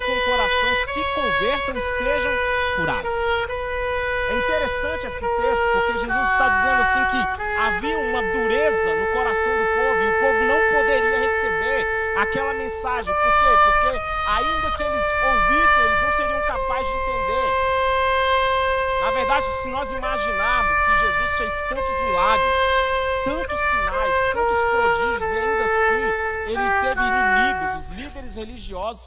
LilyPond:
\new Staff \with { instrumentName = "oboe" } { \time 4/4 \tempo 4 = 69 b'4 cis''4 b'4. ais'8 | b'2 ais'4 fis'4~ | fis'8 gis'8 a'2.~ | a'2. d''4 |
dis''4 d''2 c''4~ | c''2. d''4~ | d''4 c''2 d''8 c''8 | ais'4 a'4. g'8 fis'4 | }